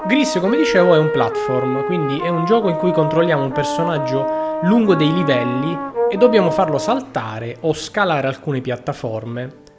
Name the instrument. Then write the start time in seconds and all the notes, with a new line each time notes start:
trombone
0.00 D#4
0.45 A#4
1.31 G#4
2.18 F4
2.61 D#4
3.50 D4
3.94 D#4
4.82 C#4
5.93 A#3
6.14 D#4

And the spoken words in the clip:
Gris, come dicevo, è un platform, quindi è un gioco in cui controlliamo un personaggio lungo dei livelli e dobbiamo farlo saltare o scalare alcune piattaforme